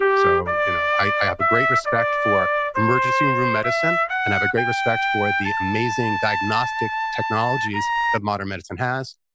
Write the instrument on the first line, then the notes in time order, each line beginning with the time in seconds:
trumpet
0.00 G4
0.46 D5
1.39 E5
1.84 D5
2.74 C5
3.63 E5
4.09 F#5
4.56 G5
5.44 A5
7.72 A#5